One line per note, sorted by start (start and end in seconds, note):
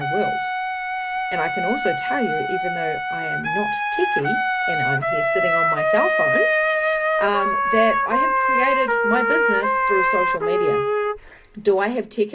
0.00 3.43 F#5
3.43 4.20 G#5
4.23 5.00 F#5
5.01 5.76 E5
5.76 7.30 D#5
7.32 8.09 C#5
8.11 8.87 C5
8.87 9.62 A#4
9.62 10.39 C5
10.41 11.17 G#4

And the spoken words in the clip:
the world. And I can also tell you, even though I am not techie and I'm here sitting on my cell phone, um, that I have created my business through social media. Do I have tech